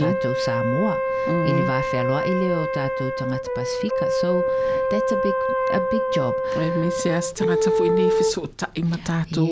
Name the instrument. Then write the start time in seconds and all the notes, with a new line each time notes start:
horn
0.00 C5
3.44 B4
3.89 C5
7.37 A4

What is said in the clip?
tātou Samoa mm. i le whawhialoa i le o tātou tangata Pasifika so that's a big a big job me se as tangata fo i nei fiso tai ma tātou.